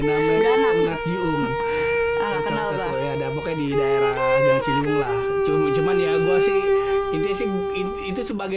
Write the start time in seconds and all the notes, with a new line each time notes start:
0.01 A4
0.90 A#4
3.70 G#4
4.16 C5
4.60 A#4
4.84 G#4
5.06 G4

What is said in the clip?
namanya Beranak. Tung Nat Jiung. Ah, nggak Salah kenal satu, gua. Ya ada pokoknya di daerah Gang Ciliwung lah. Cuma- Cuman ya gua sih intinya sih itu sebagai